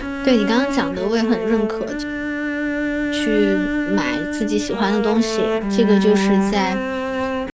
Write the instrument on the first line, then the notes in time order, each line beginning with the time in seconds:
cello
0.00 C#4
0.95 A3
1.88 D4
4.69 A#3
5.16 A3
5.62 G3
6.53 C4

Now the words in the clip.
对你刚刚讲的，我也很认可。去买自己喜欢的东西，这个就是在